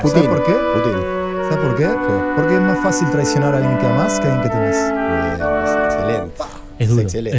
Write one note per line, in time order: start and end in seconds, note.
0.00 0.90 B3
0.00 0.44 D4
0.00 1.36 B4
0.00 0.91 D5
0.44 0.89 E4
0.89 1.81 F#3
0.89 1.79 F#4
0.89 1.81 C#5
1.36 1.81 A#4
1.80 3.15 B3
1.80 4.49 D4
1.80 3.60 F#4
1.80 3.57 B4
3.15 3.58 A3
3.57 4.48 G3
3.57 4.48 B4
3.57 5.37 E5
4.48 5.37 A3
4.48 5.36 C#4
4.48 4.92 A4
4.95 5.39 G4
5.36 6.27 D3
5.36 6.25 A3
5.36 6.28 F#4
5.36 6.28 D5